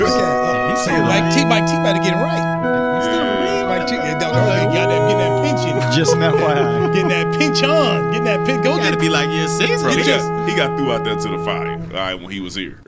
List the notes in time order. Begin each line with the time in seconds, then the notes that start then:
0.00 B3 F#4 B4 D#5
0.87 E3 E4 G#5
2.61 B3 F#5
4.29 B2 D#4
6.02 E3 G#4 E5